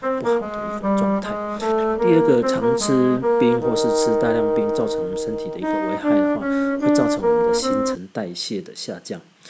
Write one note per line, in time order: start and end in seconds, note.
0.02 0.22 C4
0.23 0.40 A#3
0.40 0.80 G#3
0.82 1.22 G3
1.22 1.60 G#3
1.60 1.97 A3
1.97 2.37 A#3
2.42 2.60 C4
2.60 2.79 A#3
2.79 3.19 G#3
3.21 3.59 A#3
3.59 5.59 D#3
5.61 6.01 D#4
6.02 6.39 D4
6.39 6.79 C#4
6.79 7.19 D4
7.21 7.61 A#3
7.61 7.95 C4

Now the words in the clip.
不好的一个状态。第二个，常吃冰或是吃大量冰，造成我们身体的一个危害的话，会造成我们的新陈代谢的下降。